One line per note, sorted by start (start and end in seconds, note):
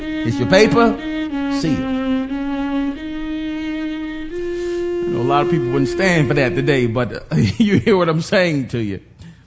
0.00 0.29 D#4
0.29 0.96 C#4
0.98 1.29 D#4
1.29 1.63 C#4
1.64 2.28 C4
2.28 2.95 C#4
2.96 4.29 D#4
4.30 6.97 F4